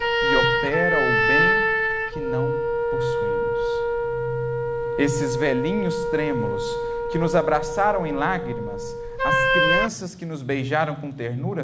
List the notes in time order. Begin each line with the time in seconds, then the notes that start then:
0.00 A#4
0.72 A4
2.11 A#4
9.19 C5